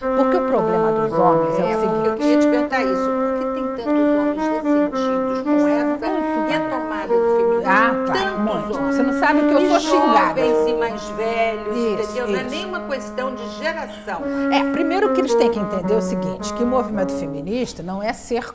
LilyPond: \new Staff \with { instrumentName = "bassoon" } { \time 4/4 \tempo 4 = 110 c'4 a4 e4 a4 | d'4 c'2 d'4 | dis'8 d'8 c'4 d'4 dis'4~ | dis'4 ais4 c'4 gis4 |
cis'4 d'4 dis'4 dis4 | gis1~ | gis2 cis'4. c'8 | ais8 gis8 fis4 gis4 cis4 | }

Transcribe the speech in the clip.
porque o problema dos homens é, é o seguinte... porque eu queria te perguntar isso, por que tem tantos homens ressentidos com Mas essa retomada do feminismo? Ah, claro, tantos muito. homens. Você não sabe o que eu e sou xingada. jovens e mais velhos, isso, entendeu? Isso. Não é nenhuma questão de geração. Mas... É, primeiro que eles têm que entender é o seguinte, que o movimento feminista não é ser